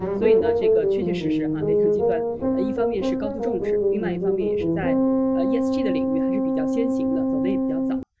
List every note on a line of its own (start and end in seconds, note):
0.00 0.19 G3
0.21 0.41 A3
0.43 0.61 A#3
0.61 0.81 A3
0.81 1.01 G3
1.01 1.20 F3
1.20 1.60 D#3
1.60 1.99 G#3
1.99 2.39 A#3
2.41 2.77 C4
2.77 2.97 A#3
3.01 3.20 C4
3.20 3.39 C#4
3.39 3.59 A#3
3.61 3.80 G#3
3.80 4.00 G3
4.00 4.20 F3
4.20 4.39 G3
4.39 4.59 G#3
4.59 4.79 E3
4.82 8.02 C4